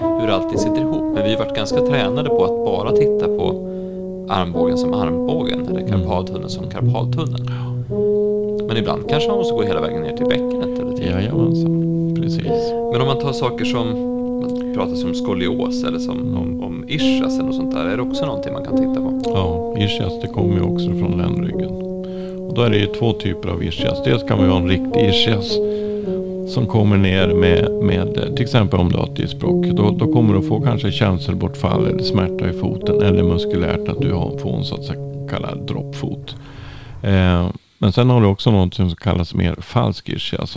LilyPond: \new Staff \with { instrumentName = "tuba" } { \time 4/4 \tempo 4 = 53 e'8 dis'8 cis'8 b8 ais8 gis8 fis4 | b4 fis4 b,4 gis4 | ais4 b4 e4 ais4 | b2. c'4 |
cis'8 c'8 ais4 f4 fis4 | gis4 cis'8 c'8 ais8 gis8 fis4 | gis4 cis4 f8 dis8 cis4 | fis4 gis4 cis2 | }